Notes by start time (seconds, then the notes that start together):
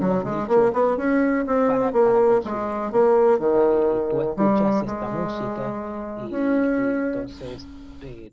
0.00 F#3
0.23 G#3
0.48 A#3
0.73 B3
0.97 C#4
1.46 C4
1.92 A#3
2.44 G#3
2.91 A#3
3.38 D#3
4.36 G3
4.85 G#3
6.30 C#4